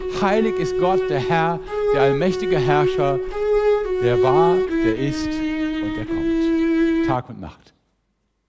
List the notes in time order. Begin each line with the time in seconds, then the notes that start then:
0.00 F#4
1.67 G#4
2.20 F#4
3.31 G#4
3.85 F#4
4.69 E4
4.95 D#4
6.08 E4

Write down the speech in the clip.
heilig ist Gott, der Herr, der allmächtige Herrscher, der war, der ist und der kommt. Tag und Nacht.